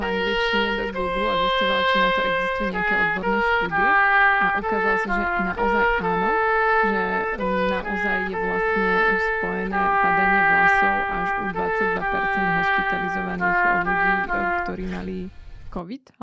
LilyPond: \new Staff \with { instrumentName = "oboe" } { \time 4/4 \tempo 4 = 130 ais'2 c''2~ | c''2 gis'4 ais'4 | g'2 a'4 f'4 | ais'4 a'2. |
b'4 gis'4 a'2~ | a'4 g'2.~ | g'4 a'4 g'2~ | g'4 f'4 g'4 f'4 | }